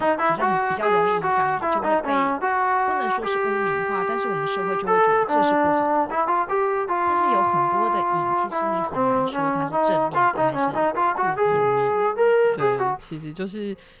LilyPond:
\new Staff \with { instrumentName = "trombone" } { \time 4/4 \tempo 4 = 148 dis'8 e'8 fis'4 gis'4 fis'4 | e'8 dis'8 cis'4 fis'2 | g'1 | a'4 d'2 e'8 f'8 |
g'4 f'2.~ | f'4 e'4 c'4 cis'4 | dis'4 f'8 dis'8 cis'8 dis'8 f'8 fis'8 | gis'2 ais'4 gis'8 fis'8 | }